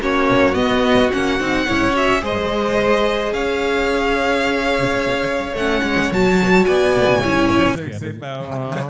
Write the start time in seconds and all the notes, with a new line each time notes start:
0.00 A#3 C#4 F#4 C#5
0.54 B3 D#5
1.12 A#3 C#4 F#5
1.39 C4 D#4
1.66 C#4 E4 C#5
1.93 F#4 E5
2.21 G#3 G#4 C5 D#5
3.32 C#4 C#5 F5
5.53 A3 C#4 F#5
5.82 G#3
6.11 F#3 F#4 A5
6.65 B3 D5 G#5
7.22 C#4 E4 C#5